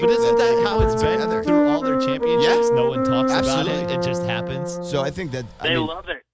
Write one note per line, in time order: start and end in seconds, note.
0.00 0.68 A#3
0.68 1.42 A3
1.44 1.80 D4
1.80 2.17 C4
2.19 2.92 A#3
2.92 3.63 C4
3.63 5.11 F3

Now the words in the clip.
But isn't that, that, how put it's it been together. through all their championships? No one talks about it. It just happens. So I think that I They mean, love it.